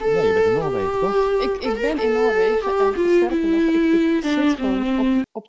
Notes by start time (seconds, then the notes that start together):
0.00 A4
0.61 G4
1.64 A4
1.77 A#4
1.97 A4
2.61 G4
2.96 F4
3.29 E4
4.23 D4
4.58 C4